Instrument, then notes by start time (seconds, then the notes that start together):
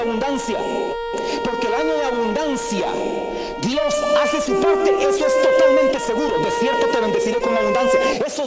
violin
0.02 A#4
3.73 D5
4.47 G4
5.20 C5
5.93 A#4
7.40 C5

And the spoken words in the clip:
abundancia. Porque el año de abundancia, Dios hace su parte, eso es totalmente seguro. De cierto te bendeciré con abundancia. Eso